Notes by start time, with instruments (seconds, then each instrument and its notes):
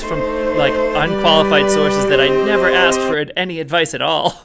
0.00 cello A3, viola D#4, violin C5
1.03 cello G3, viola G4, violin B4 D5
2.09 cello C4, violin C5 D#5